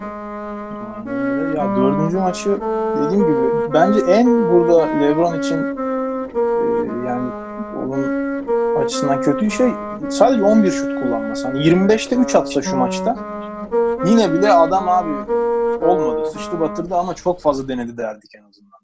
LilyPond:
\new Staff \with { instrumentName = "bassoon" } { \time 4/4 \tempo 4 = 114 gis2 cis'4 g4 | gis4 a4 ais4 c'4 | ais4 dis'4 cis'4 c'4 | ais4 gis2 cis'4 |
ais4 c'4 gis4 cis'4~ | cis'2. cis4 | fis4 gis4 ais8 c'8 cis'4 | gis4 ais4 dis4 gis4 | }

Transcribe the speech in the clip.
Aynen öyle. Ya dördüncü maçı dediğim gibi bence en burada LeBron için e, yani onun açısından kötü şey sadece 11 şut kullanması. Hani 25'te 3 atsa şu maçta yine bile adam abi olmadı. Sıçtı batırdı ama çok fazla denedi derdik en azından.